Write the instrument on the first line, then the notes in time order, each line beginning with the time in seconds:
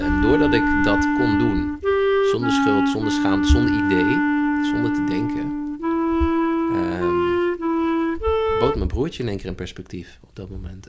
clarinet
0.00 D4
1.82 G4
2.37 C#4
2.98 D4
5.79 E4
6.97 F4
7.57 E4
8.20 A4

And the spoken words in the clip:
En doordat ik dat kon doen, zonder schuld, zonder schaamte, zonder idee, zonder te denken, um, bood mijn broertje in één keer een perspectief op dat moment.